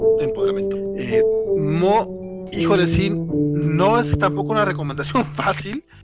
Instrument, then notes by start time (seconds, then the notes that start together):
tuba
0.00 A3
0.36 G3
1.10 A3
1.45 G3
1.80 F#3
2.55 E3
3.29 D3